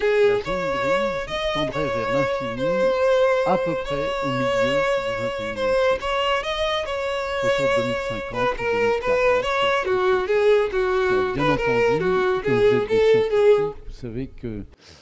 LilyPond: \new Staff \with { instrumentName = "violin" } { \time 4/4 \tempo 4 = 140 gis'4 cis''2 dis''4 | cis''2 c''2~ | c''4 cis''2.~ | cis''4 c''4 cis''4 dis''4 |
cis''2.~ cis''8 b'8 | ais'4 b'4 cis''4 fis'4 | gis'4 fis'4. b'8 ais'4 | fis'4 gis'4 a'4 gis'4 | }